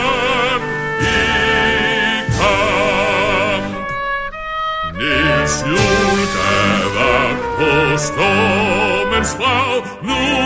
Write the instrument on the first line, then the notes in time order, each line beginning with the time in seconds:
oboe
0.00 B4
0.59 A4
2.45 B4
3.71 C#5
4.31 D#5
4.93 C#5
5.60 C5
6.15 C#5
6.80 B4
7.40 A#4
8.00 C#5
8.66 B4